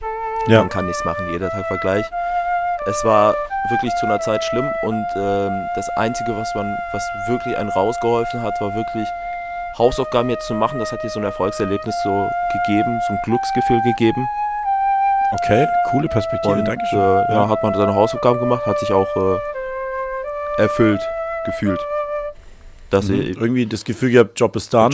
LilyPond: \new Staff \with { instrumentName = "flute" } { \time 4/4 \tempo 4 = 86 a'4 d''4 e''4 f''4 | d''4 g''8 f''8 e''4 f''4~ | f''1~ | f''2 dis''2~ |
dis''4 f''2 g''4 | gis''4 g''4 f''4 e''4 | f''4 e''4 d''2 | c''4 d''4 e''4 d''4 | }